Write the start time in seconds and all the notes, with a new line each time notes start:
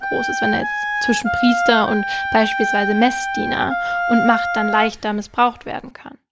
0.00 G5
0.60 G#5
1.24 F5
1.84 G5
3.68 F5